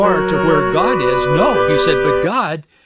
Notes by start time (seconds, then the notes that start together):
0.00 F#3 F#4 A#4 C#5
0.75 B3 B4 D5
1.51 G4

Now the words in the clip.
are to where God is. No, he said, but God,